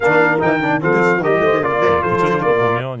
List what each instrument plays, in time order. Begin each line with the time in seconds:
0.00 tuba A#3, trombone D4, horn A#4, trumpet F5
0.39 tuba D#3, trombone D#4, trumpet G5
0.62 trombone D4
0.81 tuba F3, trombone C4, horn A4, trumpet F5
1.20 tuba G3, trombone G4, horn A#4, trumpet D#5
1.39 tuba A3, horn C5
1.60 tuba A#3, trombone F4, horn D5, trumpet D5
1.82 horn A#4
2.02 tuba F3, horn A4, trumpet C5
2.41 tuba A#3, horn A#4, trumpet D5